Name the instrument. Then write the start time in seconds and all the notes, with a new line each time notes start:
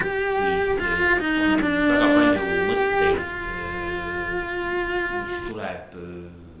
cello
0.00 G4
0.79 F4
1.19 D#4
1.61 D4
2.35 G4
3.17 F4